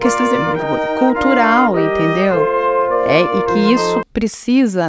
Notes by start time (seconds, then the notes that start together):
0.00 A#3 F4 A#4 D5
0.55 D#4 G5
1.14 D4 F4 F5
1.72 G3 G4 D#5
2.29 A3 F4 C5
2.88 A#3 D5
3.19 A#4
3.46 F3 C5
3.74 D#4 A4